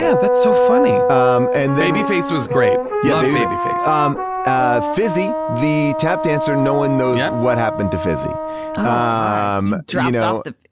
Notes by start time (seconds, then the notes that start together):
0.00 B3
1.63 C#4
2.47 B3
2.90 G#4
3.31 F4
4.17 F#4
4.57 D4
4.99 D#4